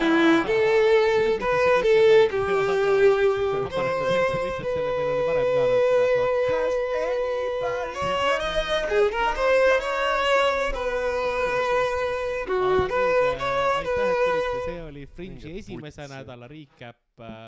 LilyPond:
\new Staff \with { instrumentName = "violin" } { \time 4/4 \tempo 4 = 130 e'4 a'2 b'4 | a'4 g'2. | c''2 b'2~ | b'1~ |
b'4~ b'16 cis''4 dis''4 gis'8 ais'16~ | ais'16 c''4 cis''2 b'8.~ | b'2. fis'4 | b'4 cis''4 b'2 | }